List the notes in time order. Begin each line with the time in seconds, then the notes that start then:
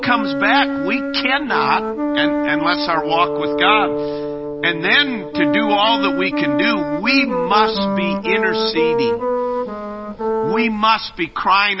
0.00 C#4
1.48 A3
1.94 D4
2.90 D3
5.31 D4
5.82 C#4
6.29 D4
7.03 C#4
7.27 B3
7.48 A3
7.73 G3
8.22 A3
8.74 A#3
9.18 B3
9.65 G#3
10.18 A3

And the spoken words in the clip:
comes back. We cannot, and, unless our walk with God. And then to do all that we can do, we must be interceding. We must be crying